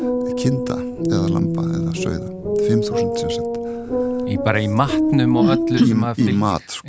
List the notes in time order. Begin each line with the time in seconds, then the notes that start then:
0.00 B3
0.98 E3
1.94 F#3
2.43 G#3
2.91 A#3
3.90 B3
4.35 C#4
4.88 D#4
5.33 E4